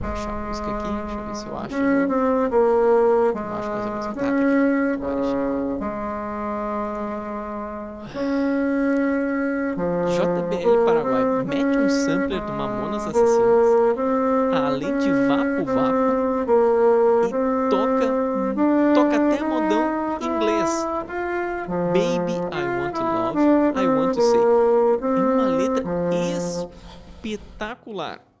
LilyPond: \new Staff \with { instrumentName = "bassoon" } { \time 4/4 \tempo 4 = 72 gis2 cis'8 c'8 ais4 | gis4 cis'4 cis4 gis4~ | gis4.~ gis16 cis'2 f16~ | f8. ais8 c'8 cis'4 gis4 ais16~ |
ais8. c'4 cis'4 c'4 ais16~ | ais8. c'4. d'4 dis'8.~ | dis'16 e'4 f'8. f4 f'8 e'8 | d'8 c'8 ais4 c'4 f4 | }